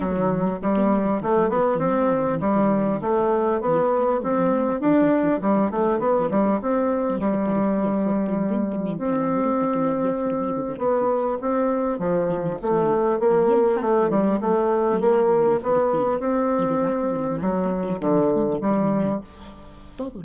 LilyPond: \new Staff \with { instrumentName = "bassoon" } { \time 4/4 \tempo 4 = 100 fis4 g4 a8 b8 c'4 | g4 a4 b4 c'4 | d'4 g8 a8 b8 g8 c'4 | g2. c'4~ |
c'2 b4 c'4 | f4 a4 ais4 a8 g8 | a4 ais4 b4 c'4~ | c'4 fis4 d4 g4 | }